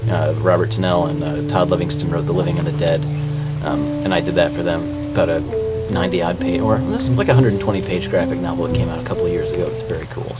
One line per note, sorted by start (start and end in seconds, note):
0.00 0.90 A2
0.90 3.62 D3
3.62 5.44 D4
5.47 5.90 A3
5.90 6.36 B3
6.38 7.28 C4
7.28 8.18 G3
8.18 8.63 C4
8.63 9.09 B3
9.13 9.98 A3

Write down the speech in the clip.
Uh, Robert Tinnell and uh, Todd Livingston wrote *The Living and the Dead*, um, and I did that for them. About a 90 odd page, or like a 120 page graphic novel that came out a couple of years ago. It's very cool.